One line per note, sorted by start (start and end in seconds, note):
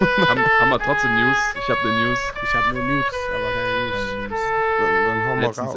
0.00 0.35 B4
0.35 0.74 A4
0.79 1.54 G#4
1.54 2.32 C#5
2.34 2.73 D5
2.74 3.12 C#5
3.12 4.29 B4
4.30 5.47 A4